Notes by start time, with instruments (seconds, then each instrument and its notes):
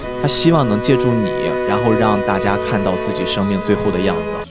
0.00 cello B2, viola F#4, violin B4 D#5
1.12 cello B3
2.27 cello A3
3.35 cello G#3, viola G#4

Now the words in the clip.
他希望能借助你，然后让大家看到自己生命最后的样子。